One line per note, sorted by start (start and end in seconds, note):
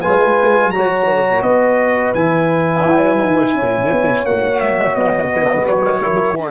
0.00 0.70 G#3
0.00 0.74 F4
0.00 0.71 B4
0.00 0.71 G#5
0.70 1.41 F#3
0.70 2.15 F#4
0.70 1.44 C#5
0.70 1.41 A#5
1.42 2.12 B3
1.42 3.55 B4
1.42 2.12 D#5
2.14 2.85 E3
2.14 4.27 E4
2.14 4.25 G#5
2.85 3.19 E4
3.19 3.54 D#4
3.54 3.89 C#4
3.54 5.30 C#5
3.91 4.24 B3
4.24 4.94 A#3
4.24 6.01 F#4
4.24 4.60 F#5
4.60 4.95 E5
4.94 5.65 B3
4.94 5.65 D#5
5.30 6.00 B4
5.66 6.35 F#3
5.66 6.35 C#5
6.01 6.35 E4
6.01 6.35 A#4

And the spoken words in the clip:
Ainda não perguntei isso pra você. Ah, eu não gostei, detestei. tá só pra ser do mentira.